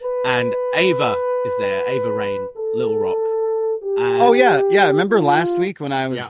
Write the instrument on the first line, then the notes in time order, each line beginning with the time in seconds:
horn
0.00 B4
2.55 A4
3.81 G4
5.08 F4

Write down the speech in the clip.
and Ava is there. Ava Raine, Little Rock. And Oh yeah, yeah. Remember last week when I was Yeah.